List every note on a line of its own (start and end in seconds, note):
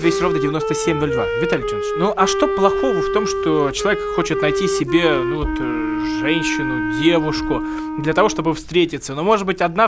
0.00 0.54 G4
0.55 1.06 A4
1.06 1.58 A#4
1.58 2.12 G#4
2.16 3.75 G4
3.75 4.29 G#4
4.30 4.83 G4
4.84 5.38 F4
5.40 8.62 D#4